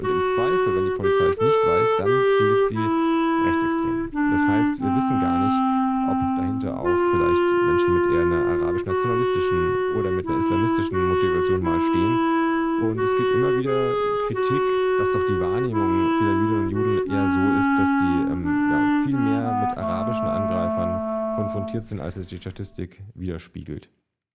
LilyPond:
\new Staff \with { instrumentName = "clarinet" } { \time 4/4 \tempo 4 = 88 fis'4. g'8 a'4 g'4 | e'2 d'4 c'4~ | c'2 f'2~ | f'4 fis'2 e'4 |
fis'4 e'2 fis'4 | gis'4 fis'2 e'4~ | e'8 fis'8 cis'2 d'4 | cis'8 b8 a2. | }